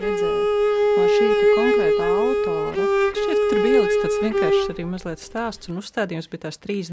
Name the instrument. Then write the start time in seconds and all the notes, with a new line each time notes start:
violin
0.00 G#4
2.74 G4
3.14 G#4
4.31 G4